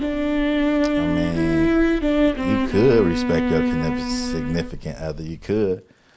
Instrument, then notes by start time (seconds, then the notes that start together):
viola
0.00 D4
1.35 E4
2.01 D4
2.36 C4
2.70 B3